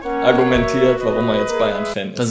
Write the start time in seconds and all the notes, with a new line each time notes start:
0.00 A#3 C#4 C#5 F#5
0.48 F#4 E5
0.98 B3 B4 D#5
1.47 A#3 G#4
1.72 G#3 E5